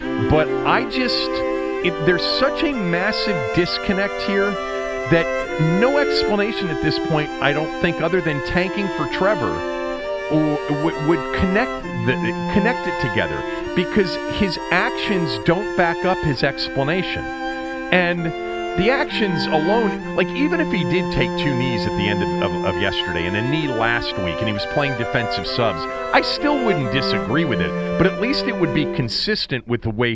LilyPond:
<<
  \new Staff \with { instrumentName = "violin" } { \time 4/4 \tempo 4 = 66 g'4 c''4 d''4 f''4~ | f''4 e''4 f''4 g''4~ | g''4 a''2 ais''4~ | ais''4 a''2 ais''4~ |
ais''4 a''4 g''2 | f''4 g''4 a''2~ | a''2. g''8 f''8 | e''4 f''8 e''8 d''2 | }
  \new Staff \with { instrumentName = "violin" } { \time 4/4 e'8 f'8 g'2 c''4 | d''4. c''8 b'8 a'8 g'4 | c''2 d''2 | e''4 c''2 d''4 |
c''1~ | c''4 ais'4 c''2~ | c''2 d''2 | c''2. b'4 | }
  \new Staff \with { instrumentName = "viola" } { \time 4/4 c'8 d'8 e'4 d'4 a'4 | g'2 f'4 e'4~ | e'4 f'2 g'4~ | g'4 f'2. |
g'4 f'4 e'2 | f'4 e'4 f'2~ | f'2. g'4~ | g'4 f'8 g'8 a'4 g'8 f'8 | }
  \new Staff \with { instrumentName = "cello" } { \time 4/4 c4 c'4 b4 a4 | b4 c'4 d'4 e'4 | c'4 f'8 e'8 d'8 c'8 ais4 | c'4 f4 f'8 e'8 d'4 |
e'4 f'4 c'2 | a4 g4 f2~ | f4 f'8 e'8 d'8 c'8 b4 | c'8 b8 a8 g8 f4 g4 | }
>>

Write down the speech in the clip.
but I just. It, there's such a massive disconnect here that no explanation at this point, I don't think, other than tanking for Trevor, or would connect the connect it together because his actions don't back up his explanation, and the actions alone, like even if he did take two knees at the end of, of, of, yesterday and a knee last week and he was playing defensive subs, I still wouldn't disagree with it, but at least it would be consistent with the way